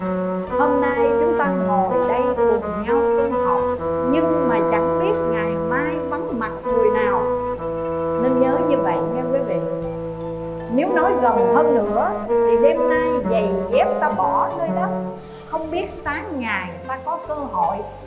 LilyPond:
\new Staff \with { instrumentName = "bassoon" } { \time 4/4 \tempo 4 = 127 fis4 b4 ais4 fis4 | b4 ais8 gis8 ais4 b4 | e1~ | e2 b2 |
e1~ | e2. b4 | ais4 gis4 ais4 b4 | fis4 gis4 cis4 fis4 | }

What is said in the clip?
Hôm nay chúng ta ngồi đây cùng nhau tu học, nhưng mà chẳng biết ngày mai vắng mặt người nào. Nên nhớ như vậy nghe quý vị. Nếu nói gần hơn nữa, thì đêm nay giày dép ta bỏ nơi đất không biết sáng ngày ta có cơ hội